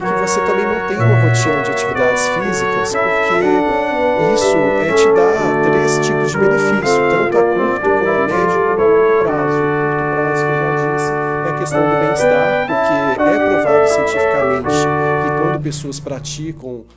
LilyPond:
<<
  \new Staff \with { instrumentName = "trumpet" } { \time 4/4 \tempo 4 = 123 cis''2 e''2 | d''4 cis''4 e''4 fis''4~ | fis''4 e''4. d''4.~ | d''4 ais'4 f''4 d''4~ |
d''2 cis''4 d''4~ | d''1 | fis''4 g''4 a''4 fis''4 | e''2 d''2 | }
  \new Staff \with { instrumentName = "horn" } { \time 4/4 ais'2 cis''2 | b'4 a'2. | b'2 a'4 fis'4~ | fis'4 d'4 f'2 |
ais'4 a'2.~ | a'1 | d''2 e''4 d''4~ | d''4 cis''4 a'2 | }
  \new Staff \with { instrumentName = "trombone" } { \time 4/4 fis'1~ | fis'2 e'4 d'4~ | d'2 cis'4 a4~ | a4 g4 c'4 ais8 c'8 |
d'8 e'8 f'4 e'4 fis'4~ | fis'1 | a'4 b'4 e'4 fis'8 g'8 | a'8 e'8 a'8 g'8 fis'2 | }
  \new Staff \with { instrumentName = "tuba" } { \time 4/4 fis2 ais,4 ais4 | b4 fis4 cis'4 d'8 cis'8 | b8 a8 g4 a4 d4~ | d4 g4 a4 ais4 |
g4 f8 g8 a4 d4~ | d1 | d'8 cis'8 b4 cis'4 d'4 | a2 d2 | }
>>